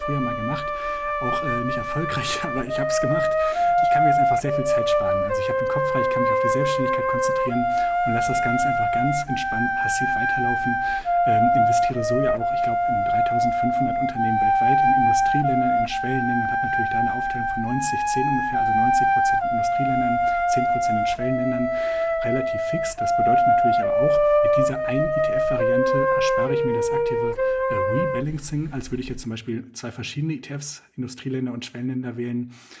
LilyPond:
\new Staff \with { instrumentName = "flute" } { \time 4/4 \tempo 4 = 68 d''2. dis''4 | f''4 d''4 c''2~ | c''8 f''2 g''4.~ | g''8 f''4 dis''8 f''2 |
g''4. f''8 g''2 | gis''4 g''4 f''2 | e''2 f''4 d''4 | dis''4 c''4 ais'4 c''4 | }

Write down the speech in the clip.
früher mal gemacht, auch äh, nicht erfolgreich, aber ich habe es gemacht. Ich kann mir jetzt einfach sehr viel Zeit sparen. Also ich habe den Kopf frei, ich kann mich auf die Selbstständigkeit konzentrieren und lasse das Ganze einfach ganz entspannt passiv weiterlaufen. Ähm, investiere so ja auch, ich glaube, in 3500 Unternehmen weltweit, in Industrieländern, in Schwellenländern, habe natürlich da eine Aufteilung von 90, 10 ungefähr, also 90 Prozent in Industrieländern, 10 Prozent in Schwellenländern, relativ fix. Das bedeutet natürlich aber auch, mit dieser ein ETF-Variante erspare ich mir das aktive äh, Rebalancing, als würde ich jetzt zum Beispiel zwei verschiedene ETFs, Industrieländer und Schwellenländer wählen.